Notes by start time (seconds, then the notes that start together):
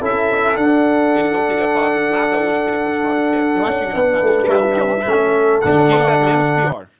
0.00 C#4 E4 A4 E5
0.56 D4 F#5
3.66 C#4
3.93 B3 B4
4.21 A3
4.47 G3 E5
5.05 A3 C#4 A4
5.60 D3 D4 F#5